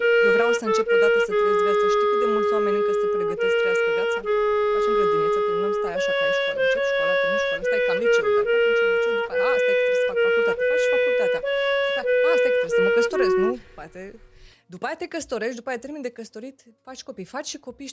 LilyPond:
\new Staff \with { instrumentName = "clarinet" } { \time 4/4 \tempo 4 = 142 ais'4. a'8 ais'4 gis'4~ | gis'1 | ais'2 gis'2~ | gis'2 cis''4. c''8 |
cis''2 b'4 ais'8 gis'8 | ais'2 b'2 | ais'4 b'2 cis''4~ | cis''8 b'4. ais'4 fis'4 | }